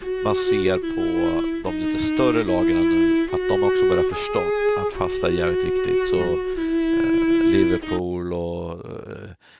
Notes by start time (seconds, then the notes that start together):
0.02 F#4
0.82 E4
1.66 D#4
2.46 E4
3.28 F#4
4.10 G#4
4.95 F#4
6.56 E4
7.82 D#4